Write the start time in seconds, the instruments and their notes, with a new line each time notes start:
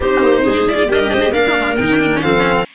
0.00 tuba C4, cello D#4, clarinet G4, violin C5
0.21 tuba A#3
0.43 tuba G#3, clarinet G#4
0.68 cello F4, violin D5
0.87 tuba G3, cello G4, clarinet A#4, violin D#5
1.11 tuba G#3, clarinet C5
1.32 tuba A#3, cello D4, clarinet A#4, violin F5
1.76 tuba D#3, cello D#4, violin G5
1.99 cello D4
2.21 tuba F3, cello C4, clarinet A4, violin F5